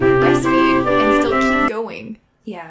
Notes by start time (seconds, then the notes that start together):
0.00 C3 C4 E4 G4
0.21 D4 F4
0.42 C4 E4 G4 C5
0.84 B3 D4 D5
1.28 C4 E5
1.52 D4